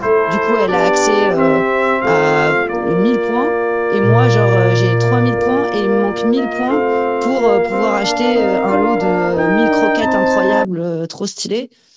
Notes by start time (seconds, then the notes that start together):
0.00 A3 E4 A4 C5
0.67 B3 D4 G4 D5
1.34 C4 E5
2.01 A3 F4 F5
2.67 A#3 D5
4.02 A#2
5.37 A#3
6.36 D#5
6.66 A3 C4 F5
7.35 A#3
7.69 C4
8.01 D4 A#4
8.33 C4 D#4
8.67 D4 F4
8.98 A#3 D4
9.33 D#4 G5
9.68 D4
10.00 C4 C5 A5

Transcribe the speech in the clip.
Du coup, elle a accès euh, à 1000 points. Et moi, genre, euh, j'ai 3000 points et il me manque 1000 points pour euh, pouvoir acheter un lot de euh, 1000 croquettes incroyables, trop stylées.